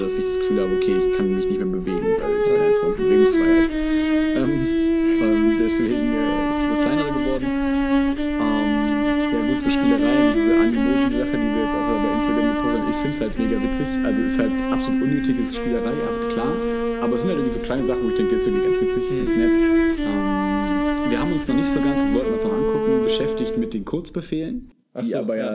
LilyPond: \new Staff \with { instrumentName = "viola" } { \time 4/4 \tempo 4 = 81 fis'2~ fis'8 gis'16 a'16 gis'4 | fis'8 e'8 dis'4 e'2 | d'2 cis'4 d'4~ | d'4 cis'8 d'8 e'8 cis'8 d'4~ |
d'2 c'2~ | c'4 ais2. | fis'2 e'4 d'4~ | d'4 cis'4 a2 | }